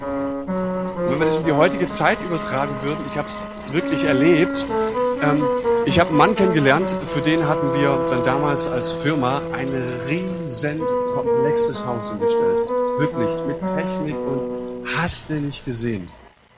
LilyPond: \new Staff \with { instrumentName = "bassoon" } { \time 4/4 \tempo 4 = 128 cis4 fis4 f8 dis8 cis4 | gis1 | cis'2 a8 b8 cis'8 b8 | ais8 fis8 b8 a8 gis8 fis8 e4~ |
e1~ | e2. b4 | ais4 gis4 ais4 b4 | e4 fis4 b,2 | }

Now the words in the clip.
Und wenn wir das in die heutige Zeit übertragen würden, ich habe es wirklich erlebt, ähm, ich habe einen Mann kennengelernt, für den hatten wir dann damals als Firma ein riesen komplexes Haus hingestellt. Wirklich, mit Technik und hast du nicht gesehen.